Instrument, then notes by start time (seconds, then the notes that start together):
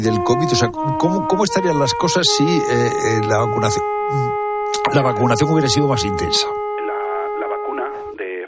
saxophone
0.00 F4
0.71 D#4
1.46 A#4
2.22 G#4